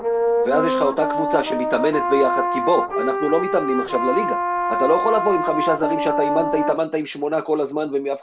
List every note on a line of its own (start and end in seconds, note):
0.00 0.48 A#3
0.48 0.96 C4
0.97 1.44 D4
1.44 1.91 D#4
1.91 2.88 F4
2.90 3.87 G4
3.88 5.79 F4
5.79 6.76 D4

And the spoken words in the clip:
ואז יש לך אותה קבוצה שמתאמנת ביחד, כי בוא, אנחנו לא מתאמנים עכשיו לליגה. אתה לא יכול לבוא עם חמישה זרים שאתה אימנת, התאמנת עם שמונה כל הזמן ומאף